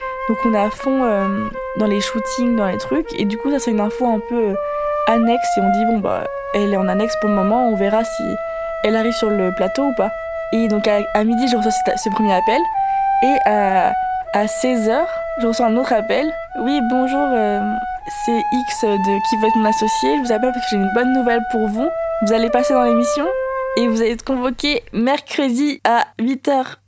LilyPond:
\new Staff \with { instrumentName = "flute" } { \time 4/4 \tempo 4 = 80 c''4 cis''4 c''2 | ais'2 d''4 f''4 | cis''4 dis''4 e''2~ | e''2. fis''4 |
a''4 g''4 fis''4 e''4~ | e''2 fis''2 | gis''4 a''2 fis''4~ | fis''4 e''4 d''4 c''4 | }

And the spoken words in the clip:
Donc on est à fond euh, dans les shootings, dans les trucs. Et du coup, ça c'est une info un peu annexe et on dit, bon, bah, elle est en annexe pour le moment, on verra si elle arrive sur le plateau ou pas. Et donc à, midi, je reçois ce, premier appel. Et à, à 16h, je reçois un autre appel. Oui, bonjour, c'est X de qui va être mon associé? Je vous appelle parce que j'ai une bonne nouvelle pour vous. Vous allez passer dans l'émission? Et vous allez être convoqué mercredi à 8h.